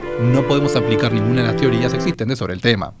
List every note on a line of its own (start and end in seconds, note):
0.00 1.08 D3
0.00 1.63 D4
0.00 1.07 F4
0.00 0.57 B4
0.58 1.08 A4
1.08 2.14 E3
1.08 2.14 E4
1.08 2.14 G4
1.63 2.14 C4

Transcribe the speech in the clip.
no podemos aplicar ninguna de las teorías existentes sobre el tema.